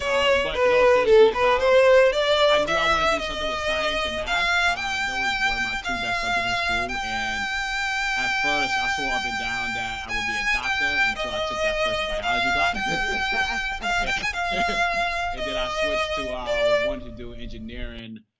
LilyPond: \new Staff \with { instrumentName = "violin" } { \time 4/4 \tempo 4 = 113 cis''4 b'4 a'8 b'8 c''4 | d''4 e''4 dis''2 | f''4 g''2 f''4~ | f''4 g''2.~ |
g''2. gis''4 | g''4 dis''2 f''4 | g''2 f''8 g''16 gis''16 f''4~ | f''4 dis''2 d''4 | }